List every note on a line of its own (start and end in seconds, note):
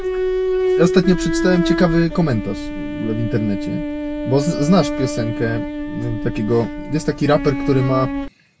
0.00 1.03 F#4
1.03 2.06 E4
2.09 7.23 D4
7.23 8.27 C#4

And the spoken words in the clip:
Ostatnio przeczytałem ciekawy komentarz w internecie, bo znasz piosenkę y, takiego, jest taki raper, który ma